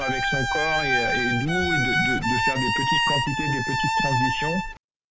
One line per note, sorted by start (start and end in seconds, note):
0.00 1.46 G5
1.47 2.21 F#5
2.22 2.55 A5
2.55 3.26 A#5
3.26 4.73 A5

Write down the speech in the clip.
avec son corps et, et doux et de, de, de, faire des petites quantités, des petites transitions